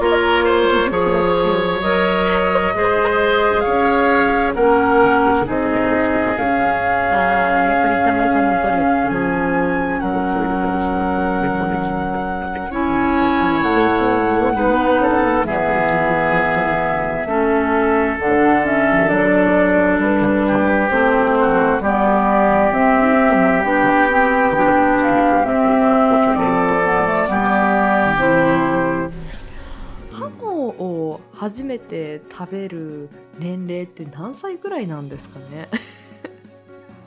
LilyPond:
<<
  \new Staff \with { instrumentName = "flute" } { \time 4/4 \tempo 4 = 66 cis''2 dis''2 | f''4 fis''4 dis''4 f''4~ | f''2 gis''4 fis''4~ | fis''2 gis''4 fis''4~ |
fis''4 e''2. | fis''8 e''8 d''4 b'4 c''4 | d''4 e''4 g''4. f''8 | e''4 d''2 c''4 | }
  \new Staff \with { instrumentName = "oboe" } { \time 4/4 ais'8 c''8 cis''2 c''4 | cis''4 ais'4 gis'2~ | gis'2. ais'4~ | ais'2 cis''2 |
b'8 a'8 gis'2 a'4~ | a'2~ a'8 g'4 fis'8 | g'1~ | g'4 a'4 g'2 | }
  \new Staff \with { instrumentName = "clarinet" } { \time 4/4 f'4 gis'4 ais'4 gis'4~ | gis'4 cis'4 dis'4 cis'4~ | cis'1~ | cis'2 e'2 |
dis'4 b2 cis'4 | d'8 cis'8 d'2 c'4 | b4 c'4 d'8 c'8 d'4 | c'4. b16 a16 b4 e'4 | }
  \new Staff \with { instrumentName = "bassoon" } { \time 4/4 ais4 f4 fis4 gis4 | cis'4 ais4 c'4 cis'4~ | cis'2 f4 fis4~ | fis2 cis'4 a4 |
b4 e2 a4 | d4 fis4 g4 a4 | g4 c'4 b2 | c'4 f4 g4 c4 | }
>>